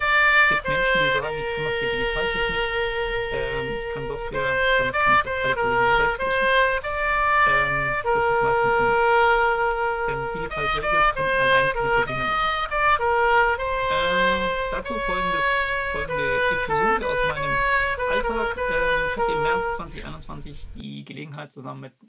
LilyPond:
\new Staff \with { instrumentName = "oboe" } { \time 4/4 \tempo 4 = 97 d''4 c''4 ais'2~ | ais'2. c''4 | d''8 c''8 ais'4 c''4 d''4~ | d''4 ais'2.~ |
ais'4 dis''8 d''8 c''4 ais'8 dis''8~ | dis''8 d''8 ais'4 c''2 | cis''2 b'4 a'8 b'8 | cis''4 b'8 ais'8 b'4 ais'4 | }